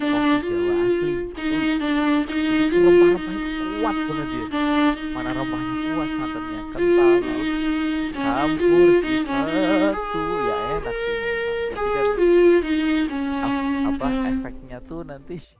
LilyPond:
\new Staff \with { instrumentName = "viola" } { \time 4/4 \tempo 4 = 133 d'4 f'2 dis'4 | d'4 dis'4 f'4 dis'4~ | dis'2 d'4 dis'4~ | dis'2. f'4 |
dis'2 cis'8 dis'8 f'4 | dis'8 cis'8 dis'4 gis'2 | ais'2 gis'4 f'4 | dis'4 cis'2 c'4 | }